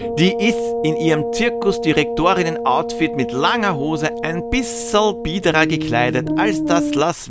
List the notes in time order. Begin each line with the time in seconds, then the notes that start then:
0.00 A#3
5.45 D#3
6.26 D#4
6.63 D4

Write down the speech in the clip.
Die ist in ihrem Zirkusdirektorinnen-Outfit mit langer Hose ein bisschen biederer gekleidet als das Las